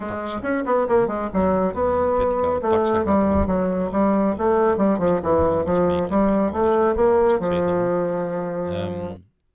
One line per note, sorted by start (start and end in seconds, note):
0.00 0.41 G#3
0.42 0.64 C#4
0.65 0.87 B3
0.88 1.07 A#3
1.07 1.29 G#3
1.33 1.74 F#3
1.74 2.60 B3
2.62 3.05 A3
3.05 3.46 G3
3.46 3.90 F#3
3.92 4.35 G3
4.38 4.77 A3
4.77 4.98 G3
4.98 5.20 F3
5.23 5.65 E3
5.65 6.08 F3
6.10 6.52 G3
6.52 6.95 A3
6.96 7.39 A#3
7.39 9.13 F3